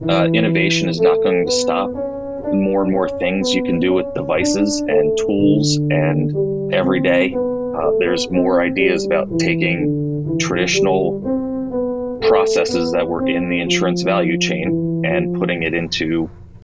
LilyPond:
\new Staff \with { instrumentName = "tuba" } { \time 4/4 \tempo 4 = 123 e2 a4 b4 | cis'4 d'4 cis'4 b4 | cis'4 d'4 a4 d4~ | d4 g4 c'4 b4 |
a8 b8 c'4 g4 e4 | d4 e8 f8 g4 c'4 | b4 a4 b4 c'4 | f2 e4 f4 | }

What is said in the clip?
Uh, innovation is not going to stop. More and more things you can do with devices and tools and every day. Uh, there's more ideas about taking traditional processes that were in the insurance value chain and putting it into